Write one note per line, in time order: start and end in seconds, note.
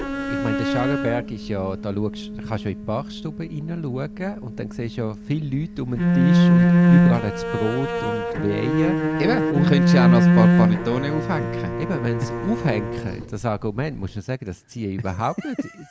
0.00 1.18 C#4
1.18 5.98 G#3
5.98 7.15 F3
7.15 8.35 A#3
8.37 9.54 D#3
9.54 10.74 F3
10.78 13.18 A#2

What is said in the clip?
ich meine, der Scharenberg ist ja, da schaust, da kannst du in die Bachstube reinschauen und dann siehst du ja viele Leute um den Tisch und überall hat es Brot und Wehen. Eben, und könntest du auch noch ein paar Panettone aufhängen. Eben, wenn sie aufhängen, das Argument, musst du sagen, das ziehe ich überhaupt nicht.